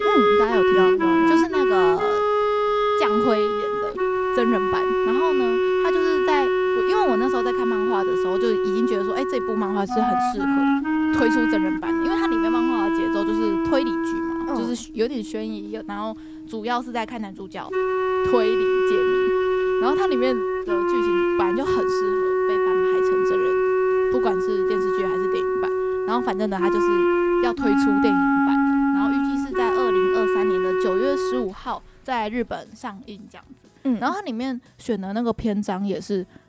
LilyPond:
\new Staff \with { instrumentName = "clarinet" } { \time 4/4 \tempo 4 = 61 gis'8 fis'8 e'8 fis'8 gis'2 | fis'1~ | fis'2 b8 cis'8 dis'4 | e'2. dis'4~ |
dis'2 fis'2~ | fis'4 f'4 fis'2~ | fis'2. f'4 | cis'2 fis'2 | }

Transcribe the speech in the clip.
嗯，大家有听过？有有有，就是那个将辉演的真人版。然后呢，他就是在。我因为我那时候在看漫画的时候，就已经觉得说，哎、欸，这部漫画是很适合推出真人版的，因为它里面漫画的节奏就是推理剧嘛，嗯、就是有点悬疑，然后主要是在看男主角推理解谜，然后它里面的剧情本来就很适合被翻拍成真人，不管是电视剧还是电影版，然后反正呢，它就是要推出电影版了，然后预计是在二零二三年的九月十五号在日本上映这样子，嗯，然后它里面选的那个篇章也是。